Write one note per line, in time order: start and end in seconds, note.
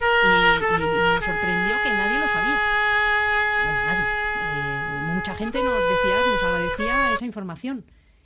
0.00 0.60 A#4
0.60 0.79 A4
0.79 1.20 A#4
1.20 5.51 G#4
5.54 6.77 B4
6.78 7.19 C#5